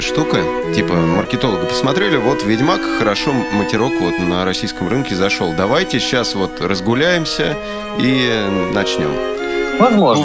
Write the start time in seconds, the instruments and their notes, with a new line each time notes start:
0.01 cello B3, viola D#4, violin F#4 B4
0.61 cello E3, viola E4, violin G#4
0.94 violin A#4 C#5
1.24 cello B3, viola F#4, violin B4 D#5
1.86 cello D#4, violin B4
2.49 cello C#4, viola E4, violin G5
3.12 cello B3, viola D#4, violin A5
3.73 viola E4, cello E4, violin G#5
4.38 cello B3, viola D#4, violin F#5
6.89 violin D#5
7.19 cello A#3
7.50 cello G#3, viola G#4
8.11 cello A#3, violin C#5
8.42 viola F#4, violin A#4
8.73 cello C4, violin D#5
9.08 violin G#4
9.34 cello C#4, viola F4, violin F5
9.69 viola C4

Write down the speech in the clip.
штука типа маркетологи посмотрели, вот Ведьмак хорошо матерок вот на российском рынке зашел. Давайте сейчас вот разгуляемся и начнем. Возможно.